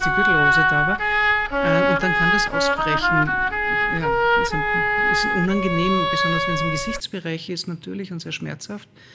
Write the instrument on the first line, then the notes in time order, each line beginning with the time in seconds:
oboe
0.00 F#4
0.98 G#4
1.50 C#4
2.00 G#4
2.51 C#4
2.75 D#4
3.00 F4
3.26 F#4
3.50 G#4
4.01 A#4
4.50 G#4
5.48 C#5